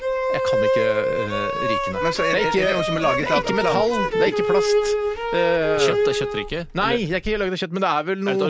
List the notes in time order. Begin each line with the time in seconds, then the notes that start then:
0.00 C5
1.28 C#5
1.93 B4
2.16 C#5
2.37 A#4
2.61 D#5
3.00 C#5
3.24 B4
3.43 A#4
3.90 B4
4.11 A4
4.31 G#4
5.15 A#4
5.62 G#4